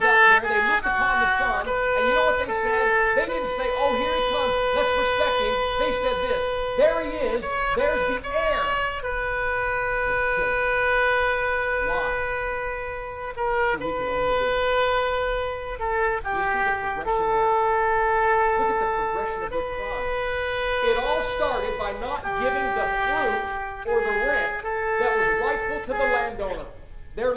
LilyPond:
\new Staff \with { instrumentName = "oboe" } { \time 4/4 \tempo 4 = 73 a'8 gis'8 fis'4 b'4 a'4 | b'1~ | b'4 cis''8 b'8 cis''4 b'4~ | b'1~ |
b'16 ais'8 b'2~ b'8 a'8 g'16~ | g'8. a'2. b'16~ | b'2. g'4~ | g'4 gis'4 a'4. gis'8 | }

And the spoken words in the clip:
got there, they looked upon the son, and you know what they said? They didn't say, Oh, here he comes, let's respect him. They said this There he is, there's the heir. Let's kill him. Why? So we can own the vineyard. Do you see the progression there? Look at the progression of their crime. It all started by not giving the fruit or the rent that was rightful to the landowner, their